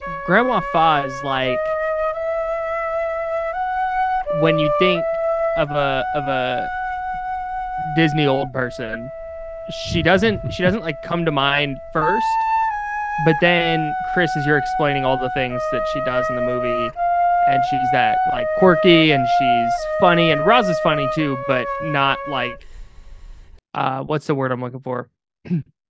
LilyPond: \new Staff \with { instrumentName = "flute" } { \time 4/4 \tempo 4 = 85 cis''2 dis''4 e''4~ | e''4 fis''4 d''4 e''4 | fis''1 | e''1~ |
e''4 a''4 gis''4 fis''4~ | fis''2 dis''2 | f''4 fis''4 dis''4 f''4 | dis''2 cis''2 | }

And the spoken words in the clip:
Grandma Fa is like when you think of a of a Disney old person, she doesn't she doesn't like come to mind first but then Chris, as you're explaining all the things that she does in the movie, and she's that like quirky and she's funny, and Roz is funny too, but not like uh what's the word I'm looking for?